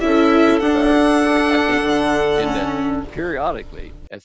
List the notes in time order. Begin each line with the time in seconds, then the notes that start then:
0.00 C#4 E4 A4 E5
0.59 D4 F#5
1.82 D3
2.43 C#4